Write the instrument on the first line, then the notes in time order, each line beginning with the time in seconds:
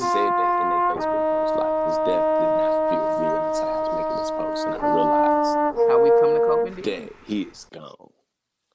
trombone
0.00 F4
0.97 D#4
4.81 D4
5.74 A#3